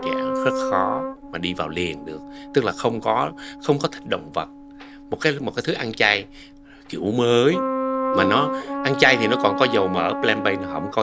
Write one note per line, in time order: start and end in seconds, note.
0.00 1.15 C4
1.15 7.49 C#4
7.49 8.64 C4
8.64 10.95 C#4